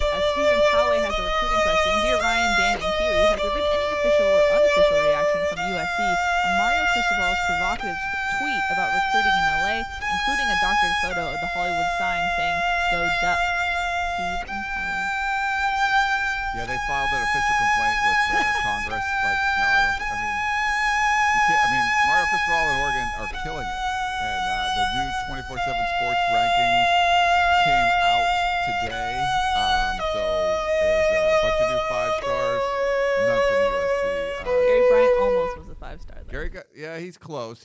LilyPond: \new Staff \with { instrumentName = "violin" } { \time 4/4 \tempo 4 = 54 d''4 dis''4 f''8 dis''8 d''4~ | d''4 f''2 g''4~ | g''4 gis''4 f''2~ | f''4 g''2 gis''4~ |
gis''4 g''4 gis''2~ | gis''4 fis''2 f''4~ | f''2 fis''4 dis''4~ | dis''4 cis''2 b'4 | }